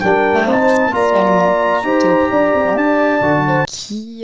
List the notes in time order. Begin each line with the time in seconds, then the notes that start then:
0.00 G3 D4 A#4 G5
0.45 C4 D#4 C5
0.51 A5
0.91 A#3 F4 D5 A#5
1.83 D#4 G4 C5
2.29 D4 D5
2.54 C4
2.74 D4 A5
3.21 D3 F#4
3.46 C5